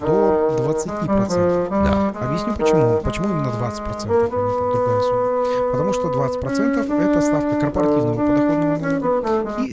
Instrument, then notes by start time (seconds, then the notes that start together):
bassoon
0.00 D#3
0.86 G#3
1.06 G3
1.28 F3
1.69 G3
2.13 G#3
2.58 D#3
3.03 G#3
4.07 A#3
4.29 B3
6.43 C#4
6.87 D4
7.73 D3
8.15 D4
8.80 C#4
9.00 B3
9.22 A3
9.43 G#3